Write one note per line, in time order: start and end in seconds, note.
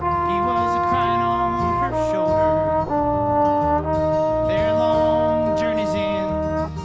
0.00 1.90 F4
1.90 2.86 D#4
2.88 3.83 D4
3.83 6.68 D#4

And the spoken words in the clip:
he was a crying on her shoulder. Their long journeys in